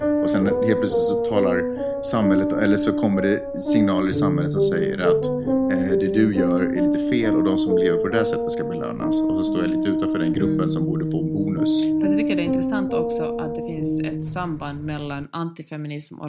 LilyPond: \new Staff \with { instrumentName = "tuba" } { \time 4/4 \tempo 4 = 135 d'4 b4 ais4 b4 | cis'4 d'2 cis'4~ | cis'16 d'4 d4 g4 a8 b16~ | b16 c'4 g4 c'4 d'8.~ |
d'16 dis'4 a4 ais4.~ ais16~ | ais16 dis'2. dis8.~ | dis2 dis'4 d'4 | c'4 ais2 dis4 | }